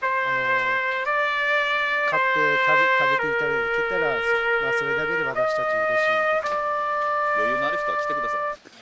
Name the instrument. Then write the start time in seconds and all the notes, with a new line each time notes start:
trumpet
0.01 C5
1.05 D5
2.12 C5
3.19 A#4
5.35 D#5
6.42 D5